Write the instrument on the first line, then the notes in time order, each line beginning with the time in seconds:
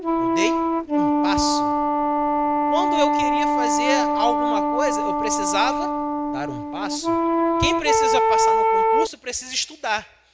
saxophone
0.00 E4
0.84 D4
6.99 E4
7.84 A4